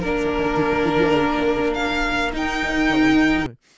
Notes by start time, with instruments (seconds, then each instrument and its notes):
0.00 cello A#3, viola D4, violin A#4
1.74 violin F5
2.32 viola D#4, cello D#4, violin G5